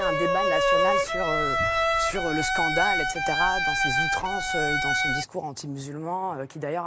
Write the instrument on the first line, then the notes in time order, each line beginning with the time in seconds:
violin
0.00 C#5
1.07 E5
2.14 F#5
3.14 G5
4.24 F#5